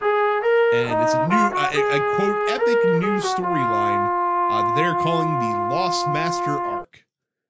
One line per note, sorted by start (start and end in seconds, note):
0.01 0.42 G#4
0.42 0.85 A#4
0.89 1.30 D#4
1.30 1.51 F4
1.51 1.73 F#4
1.73 2.58 G#4
2.58 3.01 A#4
3.02 3.23 G#4
3.23 3.42 F#4
3.42 6.85 F4